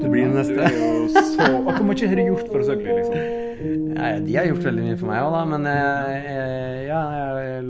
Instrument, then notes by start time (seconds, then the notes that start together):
tuba
0.00 D4
0.69 D#4
1.41 C4
2.14 A#3
2.48 G#3
2.85 A#3
3.60 D#3
4.31 F3
4.99 F#3
5.72 C#3